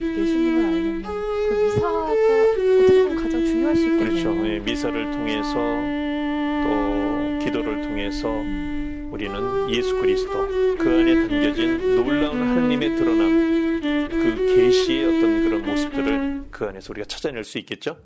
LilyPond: \new Staff \with { instrumentName = "viola" } { \time 4/4 \tempo 4 = 117 e'2 gis'2 | a'4 fis'4 e'2~ | e'4 d'2.~ | d'1~ |
d'2 g'4 fis'4 | g'8 fis'8 e'4 d'8 e'8 fis'8 d'8 | b4 e'2 d'8 e'8 | fis'4 e'4. d'8 cis'4 | }